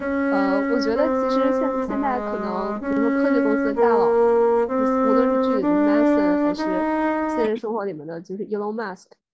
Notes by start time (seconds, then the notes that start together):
0.00 C#4
0.94 C4
1.87 G#3
2.80 C#4
3.75 A#3
4.67 C4
5.61 D4
6.57 D#4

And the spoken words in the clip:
呃，我觉得其实现现在可能，比如说科技公司的大佬，无论是剧里的 Mason 还是 现实生活里面的就是 Elon Musk，